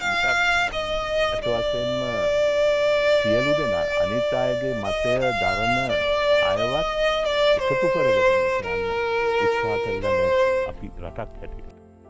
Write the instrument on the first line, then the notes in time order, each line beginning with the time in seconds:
violin
0.00 F5
0.72 D#5
1.41 D5
4.84 D#5
5.21 F5
5.88 D5
6.56 D#5
7.24 D5
7.58 C5
8.62 A#4
10.02 C5